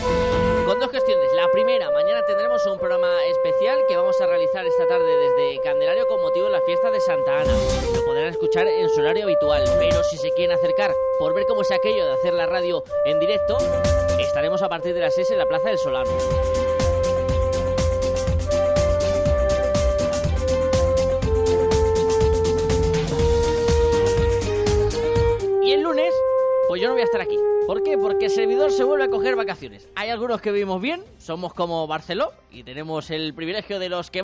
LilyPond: \new Staff \with { instrumentName = "horn" } { \time 4/4 \tempo 4 = 65 b'4 c''4 d''4 c''4~ | c''4 b'4 c''2~ | c''8 ais'8 a'4 d''4 c''4~ | c''2 d''2 |
c''1 | d''2 c''4 a'4~ | a'4 ais'4. gis'8 ais'8 g'8 | c''4 ais'8 gis'8 g'2 | }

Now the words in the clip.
Con dos cuestiones. La primera, mañana tendremos un programa especial que vamos a realizar esta tarde desde Candelario con motivo de la fiesta de Santa Ana. Lo podrán escuchar en su horario habitual, pero si se quieren acercar por ver cómo es aquello de hacer la radio en directo, estaremos a partir de las 6 en la Plaza del Solano. Y el lunes, pues yo no voy a estar aquí. ¿Por qué? Porque el servidor se vuelve a coger vacaciones. Hay algunos que vivimos bien, somos como Barceló y tenemos el privilegio de los que